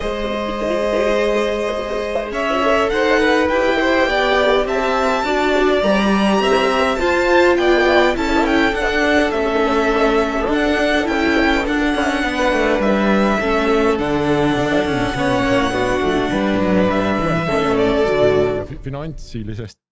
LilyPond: <<
  \new Staff \with { instrumentName = "violin" } { \time 4/4 \tempo 4 = 103 dis''1 | e''4 fis''4 g''2 | a''2 ais''2 | a''4 g''4 a''8 g''8 fis''4 |
e''2 fis''4 g''4 | fis''2 e''2 | fis''1~ | fis''4 e''4. d''4. | }
  \new Staff \with { instrumentName = "violin" } { \time 4/4 c''1 | cis''4 c''8 b'4 c''8 d''4 | e''4 d''2 e''4 | c''4 d''4 a'2~ |
a'1~ | a'4 b'2 a'4~ | a'2 cis''4 fis'4 | b'2 a'2 | }
  \new Staff \with { instrumentName = "viola" } { \time 4/4 gis'1~ | gis'8 a'4. g'2~ | g'4 fis'4 g'2 | f'2 e'4 d'4 |
cis'2 d'4 e'4 | d'2. cis'4 | d'2 cis'4 d'4~ | d'2 cis'4 fis'4 | }
  \new Staff \with { instrumentName = "cello" } { \time 4/4 gis1 | cis'4 dis'4 e'4 b4 | c'4 d'4 g4 c'4 | f'4 b4 cis'4 d'4 |
a2 d'4 cis'4 | d'8 cis'8 b8 a8 g4 a4 | d4 d'8 cis'8 b8 ais8 b8 a8 | g8 fis8 g8 e8 a4 d4 | }
>>